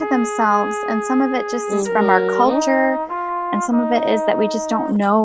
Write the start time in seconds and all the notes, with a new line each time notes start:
0.00 G#4
1.84 A#4
2.48 D#4
3.09 F4
3.70 D#4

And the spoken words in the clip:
of themselves. And some of it just is mm-hmm. from our mm-hmm. culture. And some of it is that we just don't know